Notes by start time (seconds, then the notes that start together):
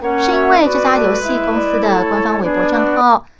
0.00 A#3 C#4 C#5 F#5
0.31 E5
0.60 B3 F#4 B4 D5
0.94 A3
1.18 G#3 E4 E5
1.53 D5
1.82 A3 A4 C#5
2.41 B3 D4 G#4 D5
2.71 F#4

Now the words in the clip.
是因为这家游戏公司的官方微博账号。